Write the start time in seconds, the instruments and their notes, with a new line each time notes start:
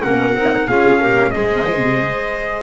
0.00 double bass A#3, clarinet C#4, viola A#4, trumpet F#5
0.34 double bass C4, clarinet D#4
0.67 double bass C#4, clarinet F4, viola G#4, trumpet F5
0.99 clarinet G4, viola A#4
1.30 double bass G#3, clarinet G#4, viola C5, trumpet D#5